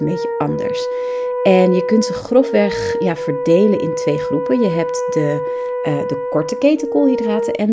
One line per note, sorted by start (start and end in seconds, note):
0.00 0.45 A#4
0.45 2.24 B4
2.27 3.15 A#4
3.15 6.73 B4
6.75 7.60 A#4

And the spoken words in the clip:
een beetje anders. En je kunt ze grofweg ja, verdelen in twee groepen. Je hebt de, uh, de korte keten koolhydraten en